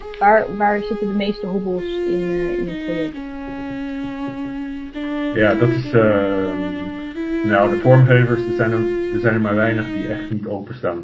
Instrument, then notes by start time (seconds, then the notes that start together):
viola
0.00 G#4
1.77 F4
2.67 D#4
3.12 C#4
4.94 D4
5.37 E4
5.82 D4
7.15 E4
7.59 F4
7.82 E4
8.06 F4
9.41 D#4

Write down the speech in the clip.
waar, waar zitten de meeste hobbels in, uh, in een project? Ja, dat is. Uh, nou, de vormgevers, er zijn er, er zijn er maar weinig die echt niet openstaan